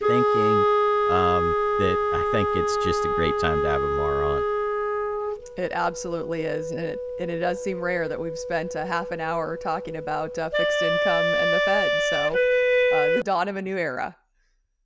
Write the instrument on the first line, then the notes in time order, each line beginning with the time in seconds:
clarinet
0.01 G#4
5.37 B4
10.52 D5
12.33 B4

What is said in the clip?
thinking. Um, that I think it's just a great time to have Amar on. It absolutely is, and it and it does seem rare that we've spent a half an hour talking about uh, fixed income and the Fed. So, uh, the dawn of a new era.